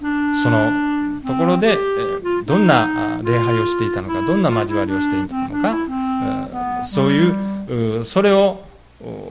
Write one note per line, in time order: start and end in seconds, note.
0.00 1.21 D4
1.21 1.62 C4
1.63 2.21 G4
2.21 2.42 F4
2.46 3.21 D#4
3.21 4.02 F4
4.04 4.45 E4
4.47 4.67 F4
4.67 4.86 E4
4.86 5.27 D4
5.27 5.48 C4
5.49 5.69 D4
5.69 5.87 E4
5.87 6.48 C4
6.49 6.88 B3
6.88 7.70 G3